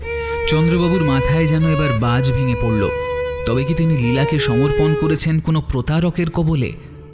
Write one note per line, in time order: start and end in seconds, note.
0.02 0.79 A#4
0.79 1.59 B4
1.59 1.99 C#5
2.01 4.01 B4
4.01 4.37 A#4
4.37 5.17 G#4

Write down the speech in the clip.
চন্দ্রবাবুর মাথায় যেন এবার বাজ ভেঙে পড়ল। তবে কি তিনি লীলাকে সমর্পণ করেছেন কোনো প্রতারকের কবলে?